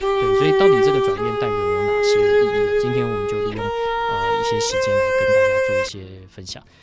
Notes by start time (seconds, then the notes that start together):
0.01 G4
1.17 G#4
3.57 A#4
4.70 C5